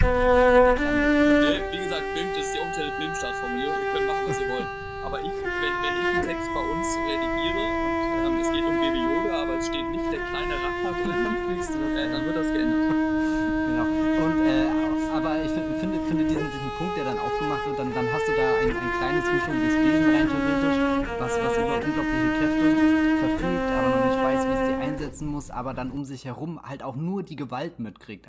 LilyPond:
\new Staff \with { instrumentName = "cello" } { \time 4/4 \tempo 4 = 77 b4 d'4 g'2~ | g'2. f'4 | e'1~ | e'4 f'2 dis'4~ |
dis'1~ | dis'4 gis'2 a'4 | f'4 dis'4 cis'4 ais4 | dis'2 c'2 | }